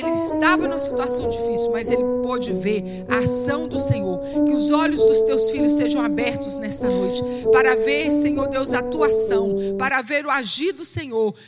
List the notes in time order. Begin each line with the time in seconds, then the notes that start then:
0.01 E4
0.29 D#4
0.62 C#4
0.91 B3
1.22 A#3
1.87 B3
2.47 F#3
3.08 B3
3.73 C#4
4.33 D4
4.97 A3
5.56 D4
6.17 C#4
6.80 B3
7.43 A3
8.04 D4
8.36 C#4
8.69 B3
8.96 A3
9.27 G3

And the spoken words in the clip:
Ele estava numa situação difícil, mas ele pôde ver a ação do Senhor. Que os olhos dos teus filhos sejam abertos nesta noite, para ver, Senhor Deus, a tua ação, para ver o agir do Senhor.